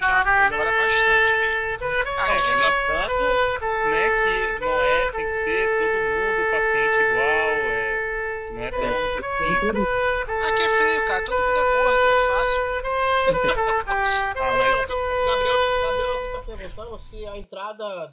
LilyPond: \new Staff \with { instrumentName = "oboe" } { \time 4/4 \tempo 4 = 117 fis'8 g'8 a'2~ a'8 b'8 | cis''2 b'4 a'4~ | a'4 b'4 a'2~ | a'1~ |
a'4 b'4 cis''4 b'4 | a'2 b'2~ | b'4 c''4 b'8 a'8 g'4 | c''4 b'2. | }